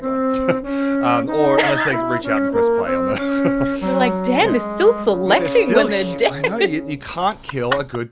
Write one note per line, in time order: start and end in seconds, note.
0.00 0.62 C4
0.62 1.25 C#4
1.26 1.89 D#4
1.90 2.21 E4
2.23 2.52 C#4
2.52 2.83 A#3
2.84 3.15 C4
3.15 3.78 C#4
3.80 4.44 F#3
4.44 5.07 G#3
5.07 6.97 C#3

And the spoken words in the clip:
gone. um, or unless they reach out and press play on the. They're like, damn, Yeah. they're still Yeah, they're selecting still- when they're dead. I know you, you can't kill a good